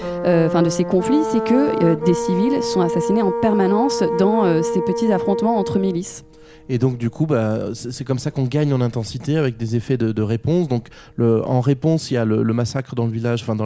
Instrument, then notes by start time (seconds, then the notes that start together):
bassoon
0.00 F3
0.97 A3
1.99 A#3
5.96 D#3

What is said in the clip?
euh, enfin de ces conflits, c'est que euh, des civils sont assassinés en permanence dans ces petits affrontements entre milices. Et donc, du coup, bah, c'est comme ça qu'on gagne en intensité avec des effets de, de réponse. Donc, le, en réponse, il y a le, le massacre dans le village, enfin, dans